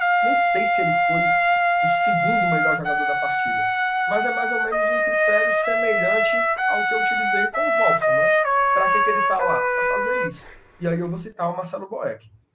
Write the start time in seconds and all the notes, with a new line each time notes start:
0.00 F5
2.84 F#5
4.71 D#5
5.63 E5
6.57 F#5
7.53 E5
8.01 D#5
8.44 C#5
9.39 B4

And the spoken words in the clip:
nem sei se ele foi o segundo melhor jogador da partida, mas é mais ou menos um critério semelhante ao que eu utilizei com o Robson, né? Para que, que ele está lá? Para fazer isso. E aí eu vou citar o Marcelo Boeck.